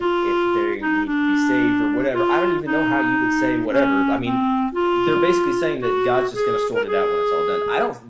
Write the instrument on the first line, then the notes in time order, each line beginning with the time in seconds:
clarinet
0.00 F4
0.79 D#4
1.05 D4
2.11 F4
2.63 D#4
3.68 C#4
4.22 C4
4.72 F4
5.78 F#4
6.32 G#4
6.72 A#4
6.85 G#4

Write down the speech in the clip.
if they needed to be saved or whatever, I don't even know how you would say whatever. I mean, they're basically saying that God's just going to sort it out when it's all done. I don't.